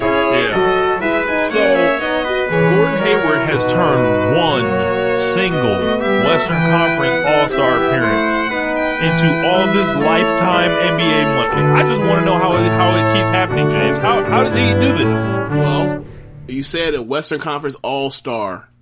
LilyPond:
<<
  \new Staff \with { instrumentName = "violin" } { \time 4/4 \tempo 4 = 120 cis''4 dis''4 e''8 gis''8 fis''8 e''8 | dis''4 cis''2 b'4~ | b'4 cis''2 dis''4 | e''4 g''4 fis''4 e''4 |
fis''4. g''4. e''4 | cis''4 d''4 cis''4 b'4~ | b'4 cis''2 fis'4 | g'8 fis'8 e'2 d'4 | }
  \new Staff \with { instrumentName = "trumpet" } { \time 4/4 gis'4 a'4 b'4 cis''4~ | cis''8 b'4. ais'4 fis'4~ | fis'1 | g'8 a'8 b'4. a'8 g'4 |
c''4 b'2. | a'4 b'4 a'2 | gis'4 a'2 d'4~ | d'2 cis'4 d'4 | }
  \new Staff \with { instrumentName = "horn" } { \time 4/4 e'4 fis'4 e'8 dis'8 cis'4 | dis'8 fis'8 gis'8 cis'8 fis'8 e'8 dis'4~ | dis'4 ais2 b4~ | b4 e'4. dis'8 e'4~ |
e'4 dis'4 e'2~ | e'2. fis'4 | e'2. a4 | g8 a8 b4 a8 g8 fis4 | }
  \new Staff \with { instrumentName = "double bass" } { \time 4/4 cis'4 fis4 gis4 ais4 | b4 e4 fis4 b,4~ | b,4 fis2 b8 a8 | g8 fis8 e4 b4 c'8 b8 |
a4 b4 e4 g4 | a4 gis4 a4 d4 | e4 a,2 d8 cis8 | b,8 a,8 g,4 a,4 d4 | }
>>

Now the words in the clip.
Yeah. So Gordon Hayward has turned one single Western Conference All Star appearance into all this lifetime NBA money. I just want to know how it, how it keeps happening, James. How how does he do this? Well, you said a Western Conference All Star.